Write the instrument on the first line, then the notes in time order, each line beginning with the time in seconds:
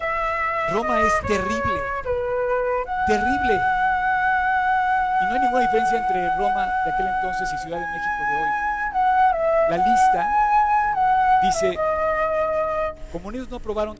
flute
0.00 E5
0.80 D#5
1.22 C#5
2.05 B4
2.84 F#5
7.72 G#5
8.92 F#5
9.32 E5
9.74 F#5
10.15 G#5
10.93 F#5
11.53 E5
11.74 D#5